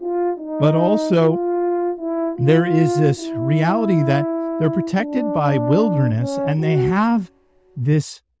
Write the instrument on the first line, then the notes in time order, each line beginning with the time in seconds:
horn
0.00 F4
0.37 D#4
1.19 F4
1.97 E4
2.35 F4
3.17 E4
4.97 D4
6.17 C#4
6.58 F#4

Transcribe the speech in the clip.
But also there is this reality that they're protected by wilderness and they have this